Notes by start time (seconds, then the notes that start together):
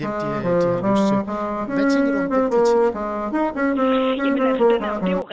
0.02 G#3
0.42 F3
0.81 G3
1.26 G#3
1.67 C#4
2.29 C4
2.50 A#3
2.93 G#3
3.31 D#4
3.55 C#4
3.75 C4
4.16 C#4
4.37 C4
4.58 A#3
4.79 G#3
5.00 F#3